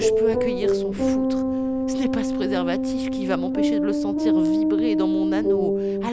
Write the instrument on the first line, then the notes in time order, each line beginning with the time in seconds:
tuba
0.00 A3
0.33 B3
0.61 G3
0.98 C4
3.54 D4
4.16 D#4
5.43 G3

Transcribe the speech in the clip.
je peux accueillir son foutre. Ce n'est pas ce préservatif qui va m'empêcher de le sentir vibrer dans mon anneau, à